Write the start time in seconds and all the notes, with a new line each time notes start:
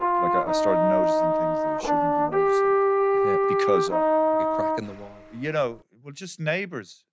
0.00 F4
0.46 D#4
1.86 D4
2.32 G4
3.90 D#4